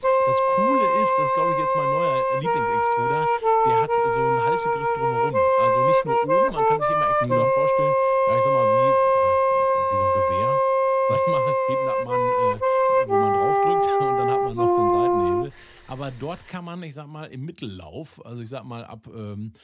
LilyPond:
\new Staff \with { instrumentName = "saxophone" } { \time 4/4 \tempo 4 = 124 c''1~ | c''4 ais'2 a'4 | ais'2. c''4~ | c''8 ais'8 c''8 a'8 d''4 c''4~ |
c''1~ | c''1~ | c''4 b'4 c''4 g'4~ | g'2 f'2 | }